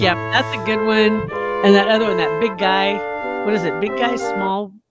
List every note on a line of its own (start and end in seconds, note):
0.00 0.63 A2
0.00 1.27 E4
0.00 1.29 A4
0.00 0.63 C#5
0.63 1.28 A3
0.63 1.27 C5
1.27 1.93 G#3
1.27 1.93 F4
1.27 1.92 B4
1.27 1.92 D5
1.92 2.60 A3
1.92 2.57 E4
1.92 3.20 A4
1.92 2.58 C5
2.57 3.86 D4
2.57 3.22 D4
2.57 3.85 F5
3.20 3.86 B3
3.20 4.49 G4
3.85 4.19 C4
3.85 4.21 C4
3.85 4.18 E5
4.19 4.51 A#3
4.19 4.51 D4
4.19 4.51 F5